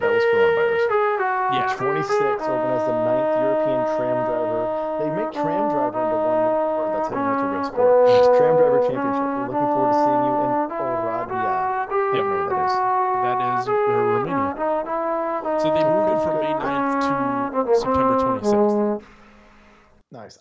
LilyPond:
\new Staff \with { instrumentName = "trombone" } { \time 4/4 \tempo 4 = 101 ais'4. gis'8 fis'4 g'8 gis'8 | dis'1~ | dis'4 d'4 dis'2 | cis'4 b2 cis'4 |
d'2 e'4 fis'4 | g'4 fis'2 gis'4 | cis'8 dis'8 e'4 dis'2 | cis'4. c'16 ais16 c'4 gis4 | }